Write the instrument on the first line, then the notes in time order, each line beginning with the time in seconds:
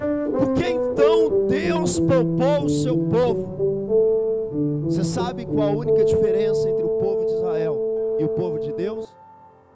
tuba
0.00 D4
0.33 C4
0.63 B3
0.96 A3
1.29 G3
1.62 F3
1.93 E3
2.59 D3
2.87 E3
3.26 F#3
3.58 G3
3.88 A3
4.51 D3
4.82 E3
5.16 F#3
5.49 D3
5.84 A3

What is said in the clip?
Por que então Deus poupou o seu povo? Você sabe qual a única diferença entre o povo de Israel e o povo de Deus?